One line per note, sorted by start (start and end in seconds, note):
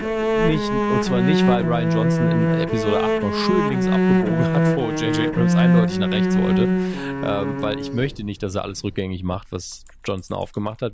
0.00 0.53 A3
0.53 1.05 G#3
1.05 1.59 F#3
1.61 2.67 E3
2.67 3.21 A3
3.21 3.73 G#3
3.73 4.26 F#3
4.28 4.79 E3
4.79 5.32 D#3
5.35 5.88 F3
5.88 6.93 F#3
6.93 8.00 C#3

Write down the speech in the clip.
nicht, und zwar nicht, weil Ryan Johnson in Episode 8 mal schön links abgebogen hat, wo J.J. Abrams eindeutig nach rechts wollte. Ähm, weil ich möchte nicht, dass er alles rückgängig macht, was Johnson aufgemacht hat.